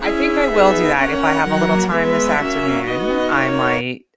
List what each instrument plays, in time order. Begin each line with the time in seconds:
0.00 cello C#4, viola E4, violin G#4 E5
0.48 cello B3, viola D#4
0.97 cello A#3, viola C#4, violin C#5 F#5
1.45 cello F#3, viola D#4, violin A#4
1.67 viola A#3
1.88 cello G#3, viola B3, violin B4 E5
2.38 cello A#3, viola C#4, violin F#4
2.84 cello B3, viola D#4, violin D#5
3.34 cello A#3, violin C#5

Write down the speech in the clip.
I think I will do that if I have a little time this afternoon. I might